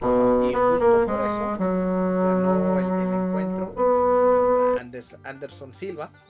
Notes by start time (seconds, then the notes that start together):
0.01 B2
0.53 B3
0.79 A#3
1.06 G#3
1.58 F#3
3.76 B3